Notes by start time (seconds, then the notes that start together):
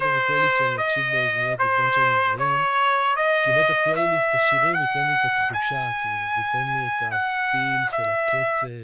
0.00 C5
0.77 D#5
1.58 C5
2.38 C#5
3.16 D#5
3.95 E5
4.73 F#5
5.53 G#5
7.11 F#5
7.91 E5